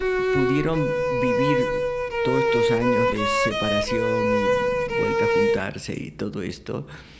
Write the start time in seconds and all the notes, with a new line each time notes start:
0.00 F#4
0.73 B4
2.10 A#4
2.80 B4
3.16 C#5
3.50 D#5
3.86 B4
4.88 A#4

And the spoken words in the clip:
pudieron vivir todos estos años de separación y vuelta a juntarse y todo esto,